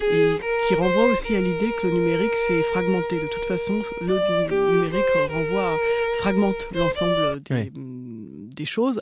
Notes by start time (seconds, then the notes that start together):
0.00 G#4
0.41 A#4
0.81 C5
1.23 A#4
4.07 D5
4.49 G4
4.91 C5
5.28 A#4
6.73 C5
6.95 D5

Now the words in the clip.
qui renvoie aussi à l'idée que le numérique s'est fragmenté. De toute façon, le numérique renvoie fragmente l'ensemble des, mm, des, choses.